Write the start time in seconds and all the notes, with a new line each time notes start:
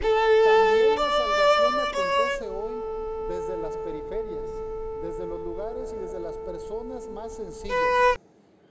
0.02 A4
0.96 D5
1.93 C#5
2.41 A4
7.69 B4